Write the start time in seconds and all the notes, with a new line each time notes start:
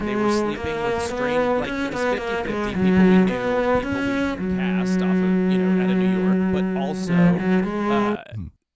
0.00 G#3
0.56 A#3
1.09 B3
1.65 C#4
1.92 B3
2.17 A#3
2.46 G#3
2.74 F#3
3.28 B3
3.83 C#4
4.38 F#3
7.07 F3
7.39 F#3
7.63 G#3